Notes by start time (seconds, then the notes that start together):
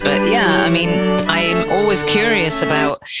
0.00 G3 D4 G4 B4
0.37 F#3 E4 C#5
0.66 E3
0.81 F#3 D4 A4 D5
1.24 G3 B4 E5
1.43 A3 C#4 A4
1.65 D3 D4 F#5
2.48 A3 C#4 E5
2.70 G4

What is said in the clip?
But yeah, I mean, I'm always curious about